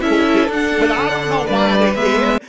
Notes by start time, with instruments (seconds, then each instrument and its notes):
0.00 cello C#4, viola E4, violin A4 E5
0.48 cello D4, viola D4, violin F#5
0.96 cello D3
1.45 cello G3, violin B4 D5
1.94 cello G#3, viola B3, violin E5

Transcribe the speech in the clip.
pulpit, but I don't know why they did.